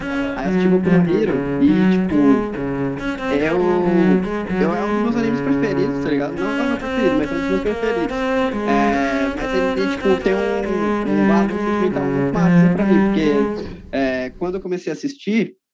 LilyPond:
\new Staff \with { instrumentName = "cello" } { \time 4/4 \tempo 4 = 141 cis'4 fis4 f8 dis8 cis4 | fis4 gis4 cis4 cis'8 c'8 | ais8 gis8 fis4 gis8 fis8 gis4 | cis2. cis'4 |
c'4 cis'4 ais4 c'4 | gis4 cis'4 c'4 cis'8 c'8 | ais4 gis4 g4 gis4 | cis4 f4 g4 gis4 | }